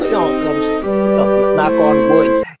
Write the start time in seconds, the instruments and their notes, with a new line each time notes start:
0.00 double bass C4, viola D#4, horn G4, flute D#5
0.42 horn A4
0.81 double bass G3, viola G4, horn B4, flute D5
1.61 double bass A3, viola E4, flute C5, horn C5